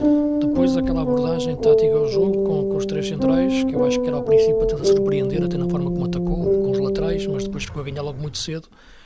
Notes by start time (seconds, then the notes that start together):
0.00 D4
0.55 C4
1.04 B3
1.61 A3
2.11 G3
3.19 C4
3.75 B3
4.25 A3
4.82 G3
5.33 F3
6.43 G3